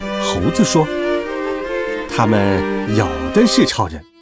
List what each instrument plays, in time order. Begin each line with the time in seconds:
0.00 cello G3, viola G4, violin B4 D5
0.41 cello C4, violin C5 D#5
0.80 cello D4, viola F4, violin D5
1.00 violin A#4
1.22 cello D#4, viola G4, violin C5
1.43 violin A4
1.54 violin G4
1.64 cello F4, viola F4, violin A4
1.87 viola D#4
2.05 cello A#3, viola D4, violin F4 A#4
2.48 cello G3, violin G4
2.87 viola C4, cello C4, violin D#5
3.32 viola G4, violin C5